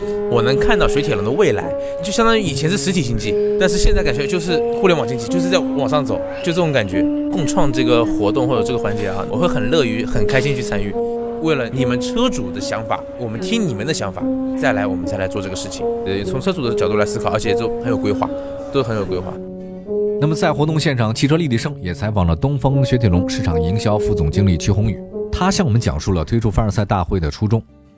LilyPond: \new Staff \with { instrumentName = "tuba" } { \time 4/4 \tempo 4 = 74 gis2 cis'4 cis4 | gis4. ais4 c'4 cis'8~ | cis'8 d'4 dis'4 ais4 b8~ | b8 gis4 ais4 b4 cis'8~ |
cis'8 fis4 c'4 cis'4 ais8 | fis8 gis4 ais8 c'8 cis'4 fis8~ | fis8 gis4 cis2~ cis8 | cis'8 c'8 ais8 gis8 fis4 gis4 | }